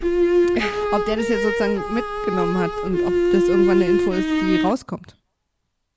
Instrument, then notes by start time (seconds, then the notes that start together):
viola
0.02 F4
0.59 G#4
1.18 A#4
1.76 G#4
2.93 F4
4.11 D#4